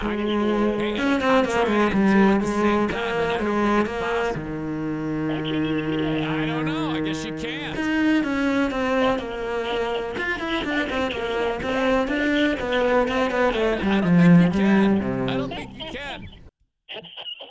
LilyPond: \new Staff \with { instrumentName = "cello" } { \time 4/4 \tempo 4 = 124 gis2 cis'8 c'8 ais8 gis8 | g4 gis4 ais4 gis4 | ais4 dis2.~ | dis1 |
dis'4 cis'4 c'4 ais4~ | ais4 f'8 e'8 d'8 c'8 ais4 | c'4 d'4 b4 c'8 b8 | a8 g8 f4 g4 c4 | }